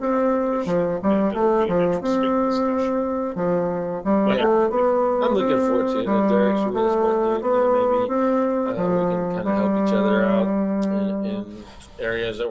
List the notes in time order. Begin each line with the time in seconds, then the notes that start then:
0.00 C4
0.66 F3
1.02 G3
1.33 A3
1.67 F3
2.00 C4
3.35 F3
4.04 G3
4.37 A3
4.69 B3
5.37 C4
6.05 G3
6.73 A3
7.41 B3
8.07 C4
8.76 F3
9.44 G3